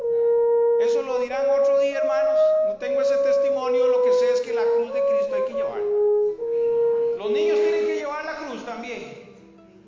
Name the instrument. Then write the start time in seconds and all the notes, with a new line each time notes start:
horn
0.00 A#4
1.06 B4
1.30 C#5
1.91 D#5
2.79 C#5
3.61 B4
4.45 A#4
4.87 C#5
5.29 C5
5.51 C#5
5.72 G#4
6.37 A#4
7.20 G#4